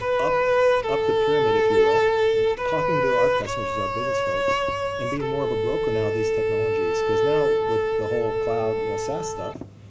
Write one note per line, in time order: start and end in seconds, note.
0.00 0.83 B4
0.83 2.57 A4
2.57 3.44 B4
3.45 5.19 C#5
5.19 9.54 A4